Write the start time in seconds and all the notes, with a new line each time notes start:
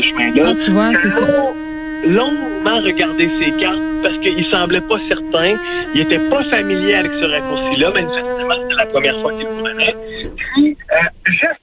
0.00 D#4
0.98 D4
1.44 D#4
5.36 F4
5.84 D#4
6.35 D4
7.30 C4
7.79 B3
8.77 A3